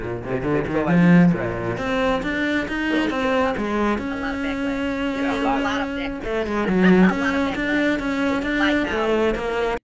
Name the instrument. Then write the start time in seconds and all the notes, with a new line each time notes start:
cello
0.01 A#2
0.24 C3
0.43 D3
0.67 D#3
0.87 F3
1.33 A#2
1.77 C4
2.22 D4
2.68 D#4
3.09 C4
3.57 G#3
3.97 C#4
6.24 A3
6.46 G#3
6.67 F#3
7.09 C#4
7.55 D4
7.99 C#4
8.42 D4
8.91 A3
9.34 A#3